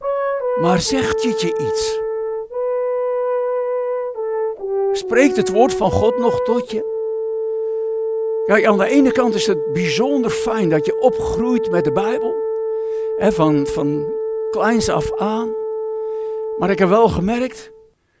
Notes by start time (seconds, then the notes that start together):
0.01 C#5
0.40 B4
0.85 A4
2.50 B4
4.14 A4
4.59 G4
5.00 F#4
5.83 B4
6.67 A4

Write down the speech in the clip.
Maar zegt het je iets? Spreekt het woord van God nog tot je? Kijk, aan de ene kant is het bijzonder fijn dat je opgroeit met de Bijbel. Van, van kleins af aan. Maar ik heb wel gemerkt